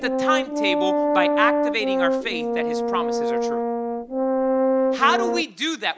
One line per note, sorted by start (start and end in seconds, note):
0.00 0.45 C4
0.45 1.78 D4
1.78 2.23 C4
2.28 4.08 A#3
4.08 4.98 C4
4.98 5.42 A#3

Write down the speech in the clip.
the timetable by activating our faith that His promises are true. How do we do that?